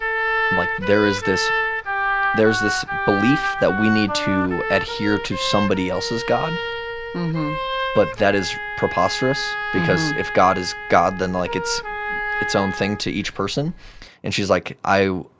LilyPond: \new Staff \with { instrumentName = "oboe" } { \time 4/4 \tempo 4 = 147 a'2 b'4 a'4~ | a'8 g'4. fis'4 g'4~ | g'4 fis'4 d'4 a'4 | ais'4 c''4 ais'2~ |
ais'2 c''2 | gis'1~ | gis'1 | ais'4 gis'2. | }